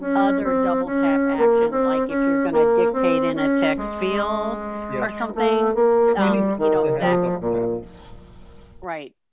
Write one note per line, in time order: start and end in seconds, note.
0.00 0.42 C#4
0.43 0.85 C4
0.85 1.37 C#4
1.37 1.68 A#3
1.71 2.07 C4
2.07 2.49 C#4
2.52 2.92 A#3
2.92 3.34 C4
3.34 3.75 C#4
3.77 5.33 G#3
5.35 5.74 A3
5.74 6.16 A#3
6.16 6.58 G3
6.58 6.99 D#3
7.00 7.40 F3
7.40 7.81 A#2